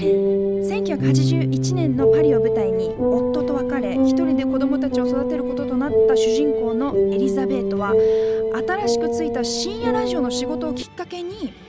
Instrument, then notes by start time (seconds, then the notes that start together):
tuba
0.00 G3
0.98 C3
1.98 A3
2.98 B3
3.93 C4
4.90 B3
5.89 A3
6.91 G3
7.87 A3
8.82 A#3
9.83 B3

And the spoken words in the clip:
1981年のパリを舞台に夫と別れ一人で子供たちを育てることとなった主人公のエリザベートは 新しくついた深夜ラジオの仕事をきっかけに